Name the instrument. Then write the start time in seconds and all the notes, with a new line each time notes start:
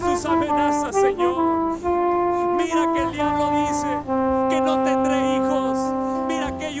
saxophone
0.00 F4
0.24 E4
0.45 D4
0.91 G4
1.14 F4
1.33 E4
1.79 F4
2.66 E4
3.14 D4
4.03 C4